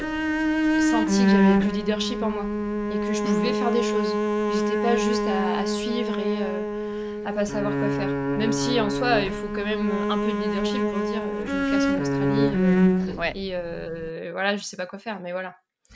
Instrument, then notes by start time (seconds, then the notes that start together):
cello
0.00 D#4
1.06 G3
1.62 G#3
7.48 C#3
9.28 G#3
11.46 C#4
11.98 C#3
12.53 F#3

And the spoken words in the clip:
senti que j'avais du leadership en moi et que je pouvais faire des choses. J'étais pas juste à, à suivre et à pas savoir quoi faire. Même si en soi, il faut quand même un peu de leadership pour se dire je me casse en Australie, et euh, voilà, je sais pas quoi faire, mais voilà.